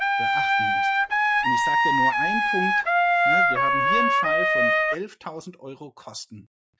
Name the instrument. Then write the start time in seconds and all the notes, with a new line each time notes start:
trumpet
0.00 G5
1.09 G#5
1.43 A#5
2.12 G#5
2.85 F5
3.55 C#5
4.23 D#5